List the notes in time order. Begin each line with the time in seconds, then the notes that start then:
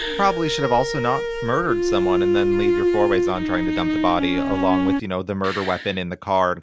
0.00 A#4
1.66 F4
3.35 D#4
4.17 C#4